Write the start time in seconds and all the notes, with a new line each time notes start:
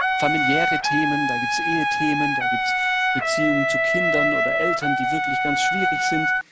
0.00 F#5
0.82 G#5
2.40 F#5
3.21 E5
4.81 F#5